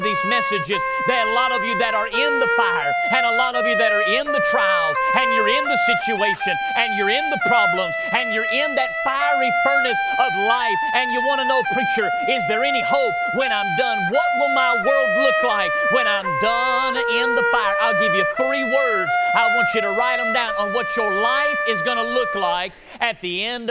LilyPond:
\new Staff \with { instrumentName = "trumpet" } { \time 4/4 \tempo 4 = 85 cis''4 c''2 ais'4 | f''4 dis''4 d''4 c''4 | f''8 g''16 a''16 g''4. f''8 e''4~ | e''4 f''4 g''4 a''4~ |
a''8 g''8 f''2 g''4 | f''4 dis''4 d''4 c''4 | ais'4 d''4 e''4 f''4 | e''4 d''2. | }